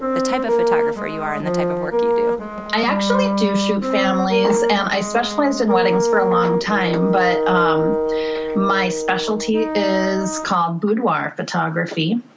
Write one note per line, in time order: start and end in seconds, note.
0.00 0.46 C4
0.46 0.94 A#3
0.95 1.42 G#3
1.42 1.90 F3
1.90 2.38 A#3
2.38 2.86 G#3
2.86 3.80 G3
3.80 4.28 C4
4.29 4.74 A#3
4.74 5.66 G#3
5.66 6.61 A#3
6.68 9.52 D#3
9.52 10.47 D#4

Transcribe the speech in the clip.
the type of photographer you are and the type of work you do. I actually do shoot families, and I specialized in weddings for a long time, but um, my specialty is called boudoir photography.